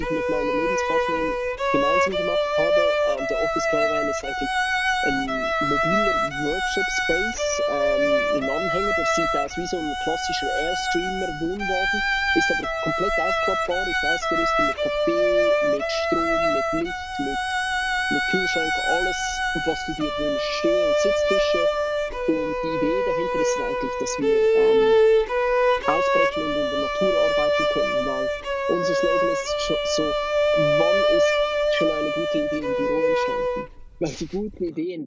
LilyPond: \new Staff \with { instrumentName = "violin" } { \time 4/4 \tempo 4 = 57 b'4. cis''8 d''4 e''4 | fis''4 e''4 fis''4 d''4 | e''4 fis''2 g''4 | e''4 fis''8 e''8 d''4 e''4 |
fis''2. d''4~ | d''4 b'2 a'4 | b'8 cis''8 d''2 cis''4 | d''2. b'4 | }